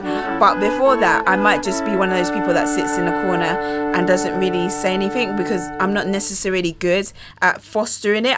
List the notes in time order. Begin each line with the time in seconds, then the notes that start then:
0.00 D4 F#4 A4 F#5
0.21 C#4 E4
0.42 B3 D4 B4 G#5
0.83 A3 E4 C#5 A5
1.23 B3 D4 B4 G#5
1.62 C#4 E4 A4 E5
2.02 D4 F#5
2.86 D3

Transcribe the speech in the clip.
Uh-huh. But before that i might just be one of those people that sits in a corner and doesn't really say anything because i'm not necessarily good at fostering it.